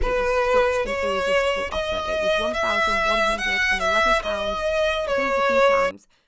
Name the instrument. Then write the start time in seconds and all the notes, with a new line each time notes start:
violin
0.02 B4
0.86 C#5
1.71 D#5
2.53 E5
3.38 F#5
3.79 E5
4.23 D#5
5.07 C#5